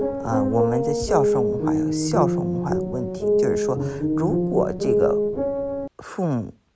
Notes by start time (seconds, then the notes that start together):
0.00 C#4
0.31 C4
0.55 A#3
1.07 G#3
1.59 D#3
2.14 F3
2.69 F#3
3.20 G#3
3.75 C#3
3.99 D#3
4.30 F3
4.54 F#3
4.79 G#3
5.36 C#4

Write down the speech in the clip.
啊，我们的孝顺文化有孝顺文化的问题，就是说，如果这个父母